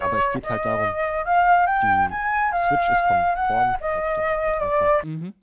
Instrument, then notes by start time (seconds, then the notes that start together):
flute
0.00 C#5
0.43 D#5
1.25 F5
1.66 G5
2.10 G#5
2.52 F5
3.35 F#5
3.80 D#5
4.59 D5